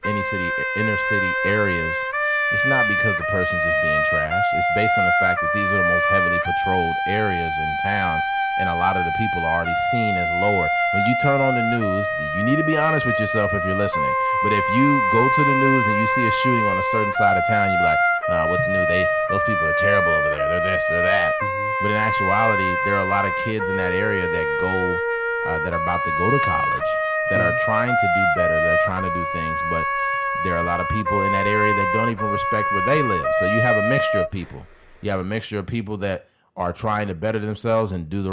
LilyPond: \new Staff \with { instrumentName = "trumpet" } { \time 4/4 \tempo 4 = 56 c''2 d''4 dis''4 | f''4 d''4 g''2~ | g''4 f''2 dis''4~ | dis''4 c''2. |
f''4 dis''4 d''4 dis''4 | c''2 ais'2 | cis''4 dis''4 f''8 dis''8 cis''4~ | cis''4 c''4 cis''4 dis''4 | }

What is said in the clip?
any city, inner city areas, it's not because the person's just being trash. It's based on the fact that these are the most heavily patrolled areas in town, and a lot of the people are already seen as lower. When you turn on the news, you need to be honest with yourself if you're listening. But if you go to the news and you see a shooting on a certain side of town, you'd be like, uh, "What's new? They those people are terrible over there. They're this, they're that." But in actuality, there are a lot of kids in that area that go uh, that are about to go to college that are trying to do better, that are trying to do things, but there are a lot of people in that area that don't even respect where they live. So you have a mixture of people. You have a mixture of people that are trying to better themselves and do the